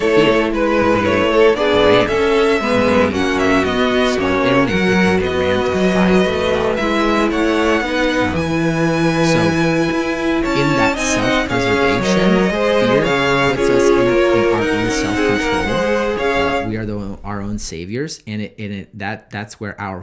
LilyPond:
<<
  \new Staff \with { instrumentName = "violin" } { \time 4/4 \tempo 4 = 115 cis''4 b'4 cis''4 d''4 | e''2 fis''8 e''8 dis''4 | cis''4 fis''4 dis''2~ | dis''4 e''4 fis''2 |
gis''1 | a''4 gis''8 fis''8 f''4 dis''4~ | dis''4 f''4 cis''2 | fis''2. f''4 | }
  \new Staff \with { instrumentName = "violin" } { \time 4/4 a'4 b'4. a'8 gis'4 | a'4 b'4 fis'2~ | fis'4 ais'4 b'2~ | b'2 cis''4 b'4~ |
b'1 | cis''4 dis''4 cis''2 | c''4 cis''4 gis'4 ais'4~ | ais'4 gis'8 ais'8 c''4 cis''4 | }
  \new Staff \with { instrumentName = "viola" } { \time 4/4 e'2. d'4 | cis'4 b4 cis'4 b4 | cis'4 fis'2.~ | fis'4 e'2 dis'4 |
e'1~ | e'4 dis'4 gis'4 ais'4 | gis'2 f'2 | dis'2 gis'2 | }
  \new Staff \with { instrumentName = "cello" } { \time 4/4 a4 gis4 a4 b4 | cis'4 gis4 ais4 b4 | ais4 fis4 b4 fis4 | a4 gis4 a4 b4 |
e2. e'4 | cis'4 c'4 cis'4 fis4 | gis4 cis4 cis'4 ais4 | dis'8 cis'8 c'8 ais8 gis4 cis'4 | }
>>